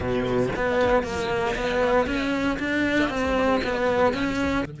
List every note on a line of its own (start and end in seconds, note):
0.00 0.49 B2
0.55 1.03 B3
1.03 1.54 A#3
1.55 2.06 B3
2.06 2.58 C#4
2.59 3.09 D4
3.09 3.61 C4
3.63 4.13 B3
4.13 4.65 C#4